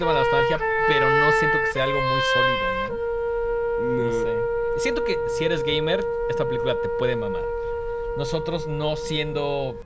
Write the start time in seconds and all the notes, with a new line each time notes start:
0.00 A#4
0.59 A4
1.75 C5
2.88 A#4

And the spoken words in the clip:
tema de la nostalgia, pero no siento que sea algo muy sólido, ¿no? No. no sé. Siento que si eres gamer, esta película te puede mamar. Nosotros no siendo